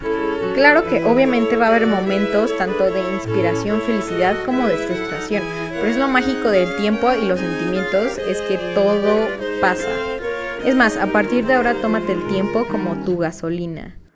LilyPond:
<<
  \new Staff \with { instrumentName = "violin" } { \time 4/4 \tempo 4 = 147 a'2 b'4 cis''4 | d''4 e''4 cis''8 b'8 cis''4 | a'4 cis''4 dis''4 e''4 | fis''4 gis''4 fis''2 |
f''4 g''4 gis''4 f''4 | dis''4 d''2 c''4 | f''4 cis''4 dis''4 ais'4 | c''2 ais'2 | }
  \new Staff \with { instrumentName = "clarinet" } { \time 4/4 e'4 fis'8 a'4 gis'8 a'4~ | a'4 b'4 a'8 gis'8 a'4 | e'4 a'2 b'4 | a'4 gis'4 cis''4 gis'4~ |
gis'4 ais'4 gis'4. ais'8 | c''2 b'4 c''4~ | c''4 ais'4. gis'8 g'8 f'8 | dis'4 f'2 dis'8 cis'8 | }
  \new Staff \with { instrumentName = "cello" } { \time 4/4 cis'2 e'2 | fis'4 e'4. d'8 e'4 | cis'4 e'4 fis'4 e'4~ | e'8 dis'8 e'2 dis'4 |
cis'2 dis'4 f'8 g'8 | gis'2 g'8 f'8 dis'4 | c'4 f'4 dis'4. cis'8 | c'8 ais8 gis2 g4 | }
  \new Staff \with { instrumentName = "tuba" } { \time 4/4 a8 gis8 fis4 e4 a4 | gis8 fis8 gis4 a2 | a,4 a4 gis8 fis8 gis4 | fis4 e4 ais4 c'4 |
cis'4 ais4 c'4 cis'4 | gis4 f4 g4 gis4 | a4 ais4 c'8 cis'8 dis'8 dis8 | gis8 g8 f8 dis8 cis4 dis4 | }
>>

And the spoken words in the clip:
Claro que obviamente va a haber momentos tanto de inspiración, felicidad como de frustración, pero es lo mágico del tiempo y los sentimientos es que todo pasa. Es más, a partir de ahora tómate el tiempo como tu gasolina.